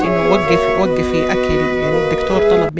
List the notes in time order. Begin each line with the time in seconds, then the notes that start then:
0.00 C#4 G#4 C#5 E5
0.21 B3
0.44 A#3 F#4
0.82 B3 B4
0.88 D#5
1.90 A#3
2.28 G#3 G#4 E5